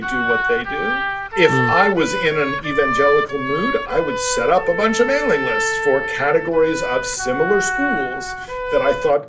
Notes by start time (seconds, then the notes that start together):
0.01 F#4
0.64 G4
1.31 A4
1.95 B4
2.29 C#5
2.63 D5
3.28 C#5
3.88 B4
4.56 A4
6.52 B4
7.17 F#4
8.47 B4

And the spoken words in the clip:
do what they do. If mm. I was in an evangelical mood, I would set up a bunch of mailing lists for categories of similar schools that I thought